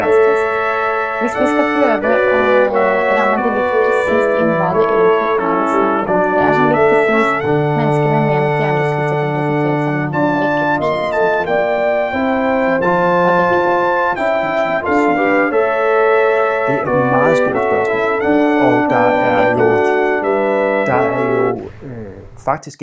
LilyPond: <<
  \new Staff \with { instrumentName = "trumpet" } { \time 4/4 \tempo 4 = 89 e''2 fis''4 d''4 | e''4 d''2 cis''4 | a'4 d''4 e''4 fis''4~ | fis''2. a''4 |
c'''8 a''8 g''2 a''4~ | a''4 g''4 f''4 e''4~ | e''4 d''4 e''4 fis''4 | g''4 fis''4 e''2 | }
  \new Staff \with { instrumentName = "horn" } { \time 4/4 cis''2 d''4 fis'4 | cis''4 b'2 a'4 | e'4 fis'4 a'2~ | a'2. d''4 |
dis''4 d''4 c''2~ | c''4 e''4 a'8 b'8 cis''4~ | cis''4 b'4 a'2 | b'4 fis'4 b'4 a'8 g'8 | }
  \new Staff \with { instrumentName = "trombone" } { \time 4/4 a'2. b'4 | fis'2 e'2 | cis'4 d'4. cis'8 d'4~ | d'2. f'4~ |
f'2 e'4 f'4~ | f'4 e'4 f'8 g'8 a'4~ | a'4 fis'8 g'8 fis'8 e'8 d'4~ | d'2. cis'4 | }
  \new Staff \with { instrumentName = "tuba" } { \time 4/4 a2 d'4 cis'8 b8 | ais4 b8 a8 gis8 e8 a4~ | a8 g8 fis8 d8 a4 d4~ | d2. d'4 |
ais8 a8 ais4 c'4 f4 | f'4 cis'4 d'4 a4~ | a4 b4 cis'4 d'4 | b4 a4 g4 a4 | }
>>